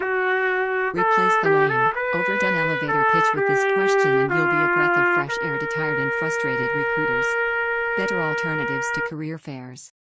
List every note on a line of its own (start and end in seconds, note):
0.00 0.96 F#4
0.96 1.44 A4
1.44 1.68 G4
1.68 1.92 A4
1.95 2.87 B4
2.87 3.35 A4
3.36 4.29 G4
4.29 5.25 F4
5.28 9.12 A#4